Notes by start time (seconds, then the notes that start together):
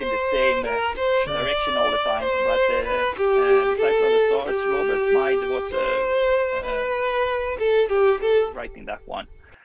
0.00 C5
0.63 A#4
0.96 C5
1.26 D5
2.20 C5
2.84 B4
3.17 G4
3.77 A4
4.46 G4
5.70 C5
6.62 B4
7.59 A4
7.89 G4
8.21 A4